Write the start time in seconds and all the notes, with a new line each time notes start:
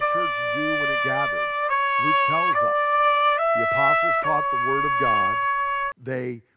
0.00 D5
1.69 C#5
2.54 D5
3.38 E5
4.23 C#5